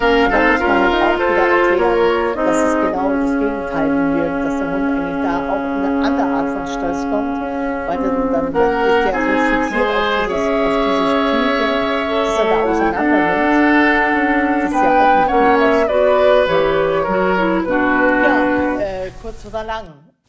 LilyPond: <<
  \new Staff \with { instrumentName = "flute" } { \time 4/4 \tempo 4 = 102 f''2 c''4 cis''4 | dis''4 f''2.~ | f''1~ | f''2~ f''8 fis''4 gis''8~ |
gis''4. e''2~ e''8~ | e''4. fis''16 g''16 fis''2~ | fis''4 g''4 fis''8 e''8 d''4 | cis''2 b'2 | }
  \new Staff \with { instrumentName = "oboe" } { \time 4/4 ais'8 a'8 ais'4 a'4 ais'4 | gis'1~ | gis'1~ | gis'2~ gis'8 ais'4 gis'8~ |
gis'8 c''4 cis''2~ cis''8~ | cis''2 a'2~ | a'4 b'4 cis''4 b'4~ | b'4 ais'4 fis'2 | }
  \new Staff \with { instrumentName = "clarinet" } { \time 4/4 cis'8 dis'8 f'2. | dis'4 cis'2.~ | cis'1~ | cis'2.~ cis'8 dis'8~ |
dis'8 gis'2.~ gis'8~ | gis'8 a'4 e'8 d'2~ | d'2 cis'4 fis'4 | g'4 fis'8 e'8 d'2 | }
  \new Staff \with { instrumentName = "bassoon" } { \time 4/4 ais8 c'8 cis'8 dis'8 f'4 ais4 | c'4 cis'2.~ | cis'4 cis2.~ | cis8 cis'4 c'4 ais4 c'8~ |
c'8 gis4 cis'2~ cis'8~ | cis'4 a4 d'2 | cis'4 b4 ais4 b4 | e4 fis4 b,2 | }
>>